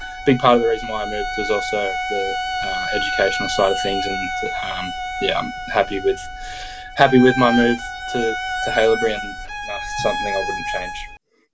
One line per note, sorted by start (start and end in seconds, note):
0.00 6.97 F#5
6.97 7.78 G5
7.78 9.47 F#5
9.48 11.17 G#5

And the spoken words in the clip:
big part of the reason why I moved was also the uh, educational side of things, and um, yeah, I'm happy with happy with my move to to Haileybury, and uh, something I wouldn't change